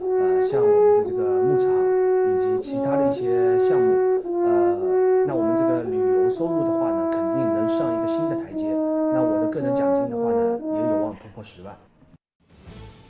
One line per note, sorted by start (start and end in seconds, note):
0.00 0.49 F#4
0.49 1.02 G#4
1.05 2.64 F#4
2.65 3.16 C#4
3.16 4.22 F#4
4.24 4.77 F4
4.77 5.29 F#4
5.29 5.82 E4
5.84 6.35 F#4
6.35 8.47 E4
8.51 9.55 D#4
9.55 10.07 C#4
10.07 10.59 A#3
10.59 11.12 D#4